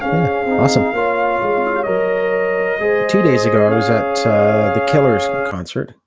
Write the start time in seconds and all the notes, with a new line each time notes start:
0.00 C#4 G#4 F5
0.45 C4 D#4
0.92 A#3 F4 C#5
1.42 G#3
1.83 F#3 A#4 D#5
2.79 G#3 G#4 C5
3.67 C#4 C#5 F5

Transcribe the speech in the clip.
Yeah, awesome. Two days ago, I was at uh, the Killers concert.